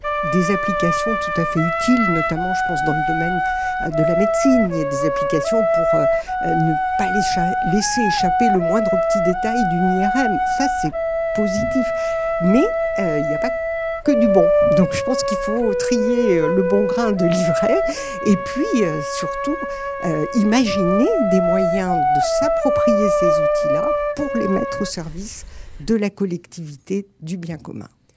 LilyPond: \new Staff \with { instrumentName = "flute" } { \time 4/4 \tempo 4 = 77 d''2 e''4 fis''4~ | fis''4 e''4 cis''4 e''4 | fis''2 gis''8 fis''8 e''4 | fis''2 e''2~ |
e''2 d''4 cis''4 | b'2 e''4 cis''4~ | cis''2~ cis''8 d''8 e''4 | fis''8 e''8 d''2 cis''4 | }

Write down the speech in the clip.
des applications tout à fait utiles, notamment, je pense, dans le domaine euh, de la médecine. Il y a des applications pour euh, euh, ne pas laisser, échapper le moindre petit détail d'une IRM. Ça, c'est positif. Mais euh, il n'y a pas que du bon. Donc je pense qu'il faut trier euh, le bon grain de livret et puis euh, surtout euh, imaginer des moyens de s'approprier ces outils-là pour les mettre au service de la collectivité, du bien commun.